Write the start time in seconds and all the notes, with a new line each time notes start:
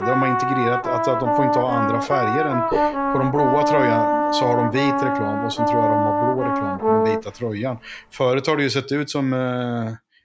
0.00 F#4
0.84 E4
1.23 D4
1.66 C#4
2.10 F#4
2.51 E4
2.74 D4
2.92 C#4
3.36 D4
4.73 C#4
5.55 D4
6.37 C#4
6.80 A3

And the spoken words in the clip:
De har integrerat alltså att de får inte ha andra färger än på de blåa tröjan så har de vit reklam och sen tror jag de har blå reklam på den vita tröjan. Förut har det ju sett ut som eh,